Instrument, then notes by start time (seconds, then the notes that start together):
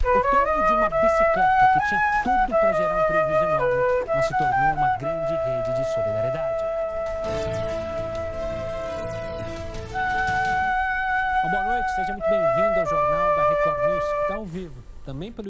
flute
0.03 B4
0.23 C#5
0.45 D#5
0.90 E5
1.36 F#5
1.79 G#5
2.24 F#5
2.51 E5
2.71 D#5
3.58 B4
4.07 E5
4.30 F#5
4.51 G5
4.74 F#5
4.96 E5
9.92 F#5
12.19 E5
12.84 D5